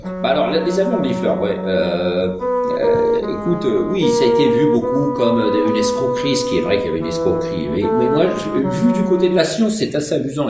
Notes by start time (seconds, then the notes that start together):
0.03 F#3
2.38 B3
2.81 A#3
3.20 G#3
3.99 A#3
4.79 B3
6.98 E3
7.80 A3
8.22 G#3
8.61 F#3